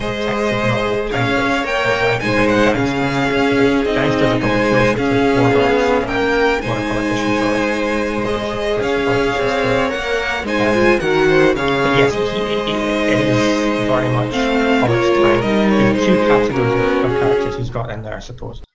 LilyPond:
<<
  \new Staff \with { instrumentName = "violin" } { \time 4/4 \tempo 4 = 109 dis''2 f''4 g''4 | gis''8 fis''8 f''2 dis''4 | gis''4 f''2 g''4 | gis''2. dis''4 |
f''2 fis''4 gis''4 | fis''4 f''4 dis''2~ | dis''2 f''4 cis''4 | dis''8 cis''8 c''4 ais'4 gis'4 | }
  \new Staff \with { instrumentName = "violin" } { \time 4/4 c''2 cis''2 | c''4 gis'2. | c''4 gis'2 ais'4 | c''1 |
cis''2. c''4 | ais'8 c''8 cis''4 c''2~ | c''2. ais'4~ | ais'4 gis'4 fis'2 | }
  \new Staff \with { instrumentName = "viola" } { \time 4/4 gis'2. ais'4 | dis'4 cis'2 dis'4~ | dis'4 cis'2. | dis'2. gis'4~ |
gis'2 ais'4 dis'8 f'8 | fis'4 gis'2 dis'4~ | dis'2 c'4 f'4 | dis'2 cis'2 | }
  \new Staff \with { instrumentName = "cello" } { \time 4/4 gis2 cis'4 ais4 | gis4 cis4 cis'4 c'4 | gis4 cis'4 b4 ais4 | gis1 |
cis'4 c'4 ais4 gis4 | dis4 cis4 gis2~ | gis2 a4 ais8 gis8 | g4 gis4 ais8 b8 cis'4 | }
>>